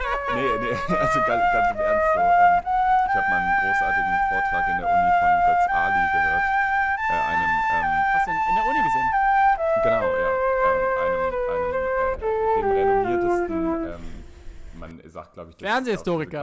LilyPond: \new Staff \with { instrumentName = "flute" } { \time 4/4 \tempo 4 = 138 cis''2 dis''4 f''4 | dis''4 f''4 fis''4 g''4~ | g''2. f''4~ | f''4 g''2. |
a''2 g''4 a''4~ | a''4 g''4 e''4 c''4~ | c''2 b'4 c''4 | a'4 g'4 f'4 e'4 | }